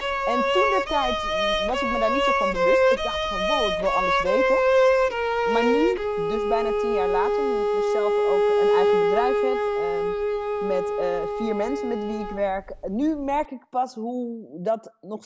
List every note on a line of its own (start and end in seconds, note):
0.00 0.86 C#5
0.86 1.71 D#5
1.72 2.54 C#5
2.54 2.96 C5
2.96 3.82 D#5
3.85 4.25 C#5
4.25 5.10 C5
5.10 5.96 A#4
5.96 12.39 G#4